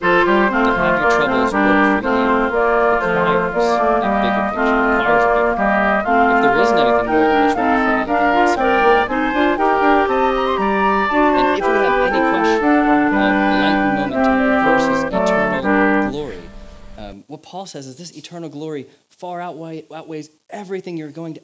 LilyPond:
<<
  \new Staff \with { instrumentName = "flute" } { \time 4/4 \tempo 4 = 119 c''2 d''8 c''8 ais'4 | c''4 d''4 c''4 d''4 | dis''2 d''4 dis''4 | f''4 d''4 g''4 f''8 dis''8 |
f''4 g''4 gis''4 g''4 | a''8 ais''16 c'''16 ais''4 a''4 g''4~ | g''4 fis''4 g''2 | e''8 d''8 c''4 d''8. c''16 ais'4 | }
  \new Staff \with { instrumentName = "oboe" } { \time 4/4 a'8 g'8 f'2 g'4 | f'1 | g'4 f'2 g'4 | f'2 ais'4 a'4 |
ais'4 d''4 c''4 ais'4 | dis''4 d''4. c''8 b'4 | a'2 b'2 | g'2 a'4 g'4 | }
  \new Staff \with { instrumentName = "clarinet" } { \time 4/4 f'4 c'8 a8 ais8 c'8 d'4 | c'4 ais4 f4 ais4~ | ais4 c'4 ais2 | c'4 ais4 dis'8 d'8 c'4 |
d'8 f'8 ais'4 dis'8 f'8 g'4~ | g'2 fis'4 g'4 | e'4 d'2. | c'2 a4 d'4 | }
  \new Staff \with { instrumentName = "bassoon" } { \time 4/4 f8 g8 a8 f8 ais8 a8 g4 | a4 ais4 a4 ais8 a8 | g4 a4 ais4 g4 | a4 ais4 dis4 dis'4 |
d'4 c'8 ais8 c'8 d'8 dis'8 d'8 | c'4 g4 d'4 e'8 b8 | c'8 a8 d'8 d8 g2 | c'4 e4 fis4 g4 | }
>>